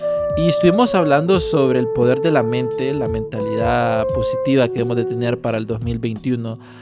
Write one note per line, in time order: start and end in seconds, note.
0.00 0.83 D5
0.83 1.25 C#5
1.25 3.34 A4
3.34 3.75 B4
3.78 4.58 C5
4.58 5.42 F#4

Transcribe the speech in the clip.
Y estuvimos hablando sobre el poder de la mente, la mentalidad positiva que debemos de tener para el 2021,